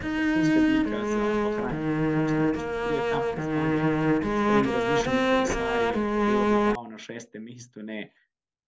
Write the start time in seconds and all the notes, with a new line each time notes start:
0.02 D#4
0.85 G#3
1.70 D#3
2.54 A#3
3.37 D#3
4.23 G#3
4.64 A#3
5.04 C4
5.52 A#3
5.93 G#3